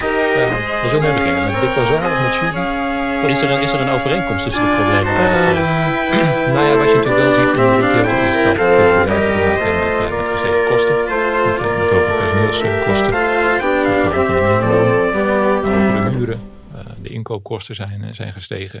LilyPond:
<<
  \new Staff \with { instrumentName = "trumpet" } { \time 4/4 \tempo 4 = 119 dis''2 f''4 g''4 | gis''4 f''2.~ | f''4 gis''4 a''4 g''4~ | g''4 c''4 d''4 e''8 f''8 |
g''4 f''4 dis''2 | d''2 c''4 d''4~ | d''4 e''4 f''4 g''8 f''8 | e''4 d''2 e''4 | }
  \new Staff \with { instrumentName = "viola" } { \time 4/4 ais'4 c''4 cis''2 | dis''4 cis''2.~ | cis''4 d''4 c''8 b'4.~ | b'4 a'4 g'2 |
c''8 ais'8 a'4 ais'4 c''4 | ais'2 c''4 ais'4~ | ais'2 c''4 g'4~ | g'4 a'4 g'2 | }
  \new Staff \with { instrumentName = "cello" } { \time 4/4 g'4 gis'2 ais'4 | gis'1~ | gis'4 f'4 fis'4 e'4~ | e'2 d'4 c'8 d'8 |
e'4 c'4 g'4 f'4~ | f'1~ | f'4 g'4 f'4 d'4 | c'2 b4 g4 | }
  \new Staff \with { instrumentName = "bassoon" } { \time 4/4 dis'4 gis4 cis'4 c'8 ais8 | c'4 cis'2.~ | cis'4 d'4 dis'4 e'4 | e4 a4 b4 c'4 |
c4 f4 g4 a4 | ais2 a4 ais4 | a4. g8 a4 b4 | c'4 f4 g4 c4 | }
>>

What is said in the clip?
Uh, waar zullen we mee beginnen? Met Big Bazaar of met Shubi? Wat- Is er, een, is er een overeenkomst tussen de problemen bij de twee? Ehm, nou ja, wat je natuurlijk wel ziet in de retail is dat heel veel bedrijven te maken hebben met, eh, met gestegen kosten. Met, eh, met hogere personeelskosten, de verhoging van de minimumloon, hogere huren, eh, de inkoopkosten zijn, eh, zijn gestegen.